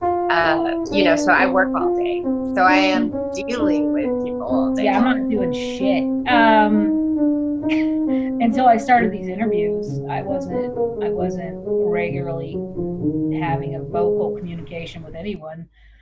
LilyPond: \new Staff \with { instrumentName = "tuba" } { \time 4/4 \tempo 4 = 134 f'4 e'4 d'4 c'4 | f'4 c'4 d'4 cis'4 | d'4 b4 c'2 | b4 c'4 d'4 dis'4 |
d'4 dis'4 c'4 cis'4 | fis4 gis4 cis4 cis'8 b8 | ais8 gis8 fis4 gis4 cis4 | fis8 f8 dis4 cis4 gis4 | }